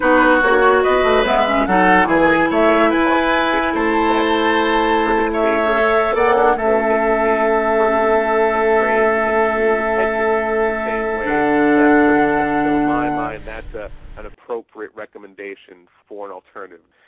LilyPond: <<
  \new Staff \with { instrumentName = "flute" } { \time 4/4 \tempo 4 = 144 b'4 cis''4 dis''4 e''4 | fis''4 gis''4 e''4 gis''4~ | gis''4 a''2.~ | a''8. e''2 fis''4 e''16~ |
e''1~ | e''1~ | e''2. fis''4~ | fis''1 | }
  \new Staff \with { instrumentName = "oboe" } { \time 4/4 fis'2 b'2 | a'4 gis'4 cis''4 b'4~ | b'4 c''2.~ | c''8. cis''2 d''8 d'8 a'16~ |
a'1~ | a'1~ | a'1~ | a'1 | }
  \new Staff \with { instrumentName = "clarinet" } { \time 4/4 dis'4 fis'2 b8 cis'8 | dis'4 e'2.~ | e'1~ | e'4.~ e'16 a'2 cis'16~ |
cis'1~ | cis'1~ | cis'2. d'4~ | d'1 | }
  \new Staff \with { instrumentName = "bassoon" } { \time 4/4 b4 ais4 b8 a8 gis4 | fis4 e4 a4 e'4~ | e'4 a2.~ | a2~ a8. ais4 a16~ |
a1~ | a1~ | a2. d4~ | d1 | }
>>